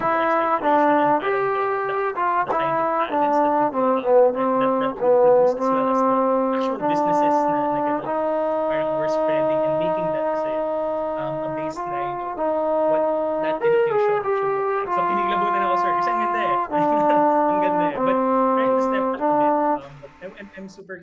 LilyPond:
\new Staff \with { instrumentName = "trombone" } { \time 4/4 \tempo 4 = 97 e'4 d'4 g'4. f'8 | e'4 d'4 c'8 b8 c'4 | b4 c'2 d'4~ | d'4 dis'2.~ |
dis'2. f'4 | dis'2 ais'8 gis'8 g'4 | f'2. d'4~ | d'4 c'2 d'4 | }